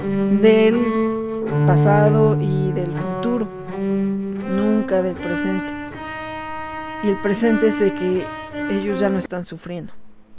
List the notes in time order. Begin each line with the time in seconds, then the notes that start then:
0.00 G3
0.75 A3
1.49 D3
2.97 F#3
3.71 G3
4.42 C4
5.19 D4
5.93 D#4
7.41 D4
8.16 D#4
8.52 D4
8.87 C4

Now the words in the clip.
del pasado y del futuro, nunca del presente. Y el presente es de que ellos ya no están sufriendo